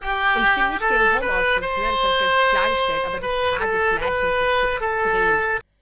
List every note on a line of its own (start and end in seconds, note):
0.01 0.80 G4
0.80 1.20 A4
1.21 1.61 B4
1.61 3.21 C5
3.21 3.59 B4
3.59 3.99 A4
4.00 4.80 B4
4.80 5.60 A4